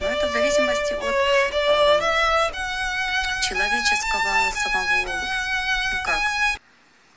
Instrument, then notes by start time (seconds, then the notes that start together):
violin
0.00 D5
1.00 C#5
1.51 D5
2.00 E5
2.53 F#5
3.54 G#5
4.02 A5
4.54 G#5
5.06 F#5
6.06 G#5